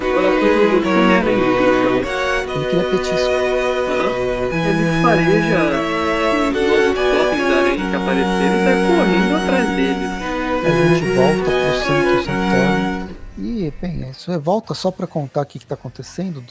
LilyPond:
<<
  \new Staff \with { instrumentName = "violin" } { \time 4/4 \tempo 4 = 147 b'2 cis''4 b'4~ | b'4 fis''4 dis''2~ | dis''2. gis''4~ | gis''2 e''2 |
fis''4 gis''2 fis''4~ | fis''1~ | fis''2 gis''4 ais''4 | gis''2 fis''2 | }
  \new Staff \with { instrumentName = "violin" } { \time 4/4 fis'4 gis'4 ais'4 fis'4~ | fis'4 cis''4 b'2~ | b'1~ | b'2 cis''2 |
a'4 d''4 cis''4 ais'4~ | ais'1~ | ais'4 b'2 ais'4 | dis''4 cis''8 b'8 ais'2 | }
  \new Staff \with { instrumentName = "viola" } { \time 4/4 dis'4. e'4. dis'4~ | dis'4 fis'2.~ | fis'2. e'4~ | e'1 |
fis'2 f'4 cis'4~ | cis'1~ | cis'4 dis'4 f'4 fis'4~ | fis'4 f'4 cis'2 | }
  \new Staff \with { instrumentName = "cello" } { \time 4/4 b8 ais8 gis4 fis4 b,4~ | b,4 ais4 b2~ | b2 b,4 e4~ | e2 a2 |
d'8 cis'8 b4 cis'4 fis4~ | fis1~ | fis4 b4 e4 fis4 | b4 cis'4 fis2 | }
>>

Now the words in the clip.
Foi lá pros esgotos comer aranhinha no chão. Ele queria petisco. Aham. Ele fareja os novos totens aranha que apareceram e sai correndo atrás deles. A gente volta pro Santo Santorum. E, bem, isso é volta só para contar o que, que tá acontecendo.